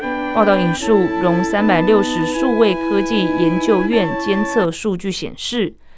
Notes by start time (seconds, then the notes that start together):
0.00 B3 D4 B4 G5
0.78 C#4 E4 A4 A5
1.54 B3 D#4 B4
2.33 E4 G#5
3.12 D#4
3.89 C#4 C#5 A5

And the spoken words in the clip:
报道引述融三百六十数位科技研究院监测数据显示，